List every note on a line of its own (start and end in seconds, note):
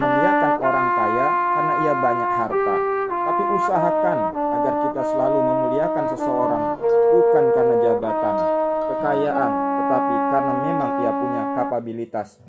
0.00 0.59 D4
0.62 2.48 F4
2.51 3.09 G4
3.09 3.71 F4
3.72 4.33 D#4
4.33 4.95 D4
4.95 6.17 D#4
6.17 6.78 D4
6.78 8.02 A#3
8.06 9.29 D#4
9.29 11.74 C#4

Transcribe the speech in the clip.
memuliakan orang kaya karena ia banyak harta. Tapi usahakan agar kita selalu memuliakan seseorang bukan karena jabatan, kekayaan, tetapi karena memang ia punya kapabilitas